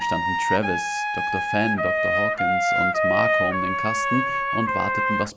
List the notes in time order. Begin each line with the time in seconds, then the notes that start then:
0.00 A#5
0.61 G#5
1.77 D#5
2.38 F5
2.94 D#5
3.51 C#5
4.67 C5